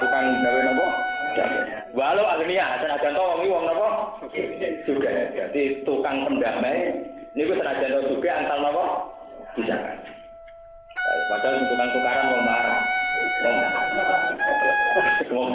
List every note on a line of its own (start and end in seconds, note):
0.00 1.68 F#5
1.68 10.96 E5
10.96 14.34 F#5
14.38 15.21 G#5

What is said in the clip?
tukang gawe nopo. Walau agnia, senajan to wong wong nopo. Juga. Jadi tukang pendamai. Ini gue senajan to juga antal nopo. Dizakati. Padahal tukang tukaran wong marah. Wong